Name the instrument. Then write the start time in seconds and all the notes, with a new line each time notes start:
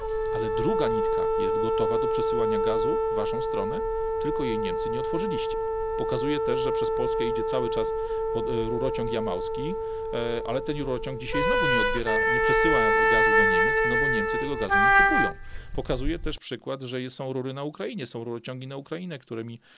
oboe
0.00 A4
11.32 B4
12.05 A4
14.68 G4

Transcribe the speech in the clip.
ale druga nitka jest gotowa do przesyłania gazu w waszą stronę, tylko jej Niemcy nie otworzyliście. Pokazuje też, że przez Polskę idzie cały czas e, rurociąg jamałski, e, ale ten rurociąg dzisiaj znowu nie odbiera, nie przesyła gazu do Niemiec, no bo Niemcy tego gazu nie kupują. Pokazuje też przykład, że są rury na Ukrainie, są rurociągi na Ukrainę, którymi